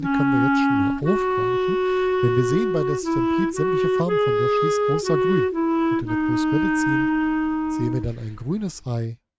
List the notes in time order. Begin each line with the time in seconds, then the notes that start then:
0.00 C#4
1.03 F#4
3.02 E4
3.52 F#4
4.05 G#4
5.02 F#4
5.51 E4
6.04 D#4